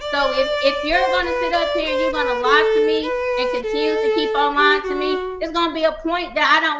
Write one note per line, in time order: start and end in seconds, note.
0.00 0.91 D5
0.91 1.22 C5
1.23 1.52 B4
1.52 1.83 D5
1.86 2.13 C5
2.13 2.43 B4
2.43 3.02 A4
3.02 3.62 B4
3.62 4.53 A4
4.56 4.83 G4
4.83 5.44 F#4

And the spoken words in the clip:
So if if you're gonna sit up here and you're gonna lie to me and continue to keep on lying to me, it's gonna be a point that I don't